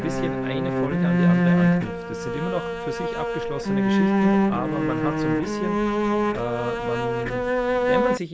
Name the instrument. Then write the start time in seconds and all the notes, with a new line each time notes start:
cello
0.00 C3
0.90 F3
1.83 A#3
3.64 G3
4.52 D#3
5.44 G#3
6.35 A#3
7.29 B3